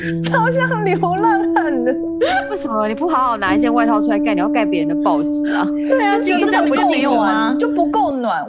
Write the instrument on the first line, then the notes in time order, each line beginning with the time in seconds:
tuba
0.00 E3
1.15 E4
2.29 C#4
3.46 D4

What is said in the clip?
超像流浪汉的。为什么你不好好拿一件外套出来盖，你要盖别人的报纸啊？对啊，基本上不够暖，就不够暖。